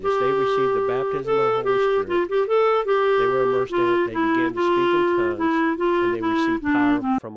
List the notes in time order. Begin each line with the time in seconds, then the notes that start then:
0.02 G4
1.24 A4
1.63 G4
2.06 F4
2.28 G4
2.47 A4
2.85 G4
3.69 F4
4.11 E4
4.53 F4
5.36 E4
5.76 F4
6.18 E4
6.61 D4
7.00 C4